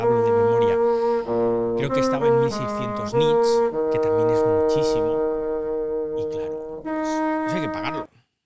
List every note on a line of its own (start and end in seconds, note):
0.00 1.24 A#3
1.25 1.86 A#2
1.88 2.19 C4
2.19 2.49 A#3
2.49 3.11 G#3
3.11 3.71 A#3
3.71 6.80 D#3
6.84 8.06 D#4